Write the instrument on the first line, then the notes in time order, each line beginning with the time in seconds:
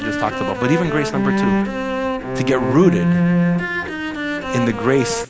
cello
0.00 D4
0.29 C4
0.55 B3
0.86 A3
1.12 G3
1.65 C4
2.23 C3
2.77 F3
3.59 F4
3.88 D#4
4.14 D4
4.42 C4
4.70 A#3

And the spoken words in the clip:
just talked about, but even grace number two, to get rooted in the grace